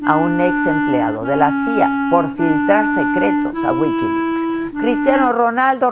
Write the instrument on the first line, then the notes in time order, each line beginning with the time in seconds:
clarinet
0.00 D4
1.20 C#4
2.35 D4
3.52 E4
4.71 D4